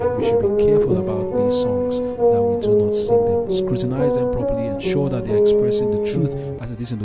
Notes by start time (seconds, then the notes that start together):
0.00 B3
0.22 A#3
0.42 G#3
0.89 F#3
1.31 B3
2.18 A#3
2.61 G#3
3.08 A#3
3.47 F#3
3.98 B3
4.39 C#4
4.83 F#3
5.27 G#3
6.13 C#3